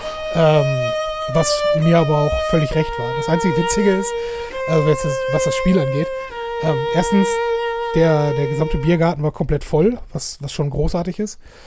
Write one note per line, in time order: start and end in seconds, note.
0.00 1.34 D#5
1.34 1.79 D5
1.82 2.71 D#5
2.71 4.50 A#4
4.51 6.30 C5
6.30 8.98 A#4